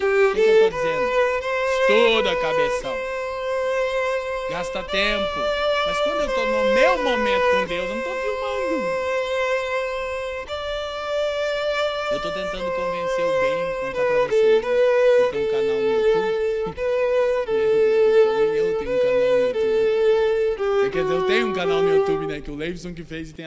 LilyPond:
\new Staff \with { instrumentName = "violin" } { \time 4/4 \tempo 4 = 86 g'8 a'8 b'4 c''4 b'4 | c''2. d''4~ | d''4 c''4 b'4 c''4~ | c''2. d''4~ |
d''2 c''2 | b'8 a'8 b'4 a'2 | b'4 a'2 b'4 | a'4. g'8 fis'4 g'4 | }